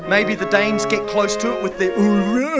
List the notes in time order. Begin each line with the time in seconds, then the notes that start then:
0.00 D#3 F#4 C5 D#5
0.36 C#3 G#4 C#5 E5
1.03 G#3 C5 D#5
1.39 F#4
1.72 A#3 F4 A#4 C#5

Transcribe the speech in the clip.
Maybe the Danes get close to it with their